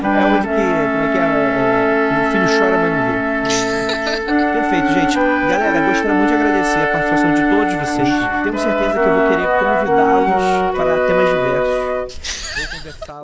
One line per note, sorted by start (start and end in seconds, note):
0.00 0.45 G3
0.00 0.42 D4
0.00 0.42 B4
0.00 0.45 G5
0.42 4.26 A3
0.42 4.23 C#4
0.42 5.12 A4
0.42 4.25 E5
4.25 5.60 D4
4.25 4.70 D4
4.25 5.14 F#5
4.70 5.13 C#4
5.13 5.58 B3
5.13 5.59 B4
5.13 6.04 G5
5.59 6.04 C#4
5.59 6.04 E4
5.59 8.06 A4
6.05 8.96 D4
6.05 8.50 D4
6.05 8.53 F#5
8.07 8.52 F#4
8.50 8.94 G#3
8.50 8.95 B4
8.50 9.38 E5
8.94 9.38 A#3
8.94 9.41 C#4
8.94 10.29 F#4
9.38 9.85 B3
9.38 9.60 D#5
9.64 9.84 E5
9.84 10.26 A#3
9.84 10.30 C#4
9.84 10.73 F#5
10.26 10.71 F#3
10.26 12.11 F#4
10.26 10.72 A#4
10.72 12.09 B3
10.72 12.07 B4
10.72 12.10 D#5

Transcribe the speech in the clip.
É onde que. Como é que é? É- é, o filho chora, a mãe não vê. É. Perfeito, gente. Galera, gostaria muito de agradecer a participação de todos vocês. Tenho certeza que eu vou querer convidá-los para temas diversos. Vou conversar.